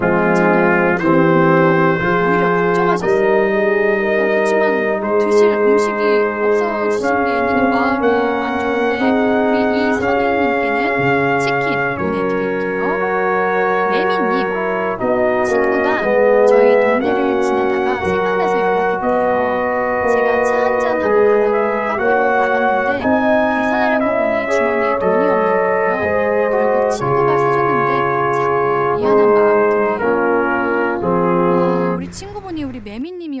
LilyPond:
<<
  \new Staff \with { instrumentName = "trumpet" } { \time 4/4 \tempo 4 = 60 f'4 c''2 dis''4~ | dis''4 c''2 f''4 | fis''2 f''2 | cis''2. dis''4~ |
dis''8 e''8 fis''2 dis''4~ | dis''4. e''8 fis''4 gis''4 | e''4 dis''2 cis''4~ | cis''4 c''4 ais'4 gis'4 | }
  \new Staff \with { instrumentName = "horn" } { \time 4/4 c'4 g'4 gis'4 ais'8 gis'8 | ais'4 gis'2. | ais'4 gis'2. | ais'2. fis'4 |
gis'4 fis'4 ais'4 b'4~ | b'2 cis''4 dis''4~ | dis''8 cis''4. c''4 gis'4~ | gis'2 f'2 | }
  \new Staff \with { instrumentName = "trombone" } { \time 4/4 gis4 c'4 f'4 dis'4~ | dis'2. cis'4~ | cis'4 dis'4 cis'2~ | cis'4 fis'4. e'8 dis'8 cis'8 |
b4 cis'4 fis'2~ | fis'4 gis'4 fis'4 dis'4 | e'8 gis'8 a'4 gis'8 fis'8 f'4~ | f'4 dis'4 cis'4 c'4 | }
  \new Staff \with { instrumentName = "tuba" } { \time 4/4 f4 e4 f4 g4~ | g4 gis2 cis'8 c'8 | ais4 c'4 cis'4 cis4 | fis2. b8 ais8 |
gis4 ais4 fis4 b4 | ais4 gis4 ais4 c'4 | cis'4 fis4 gis4 cis4~ | cis4 gis4 ais4 f4 | }
>>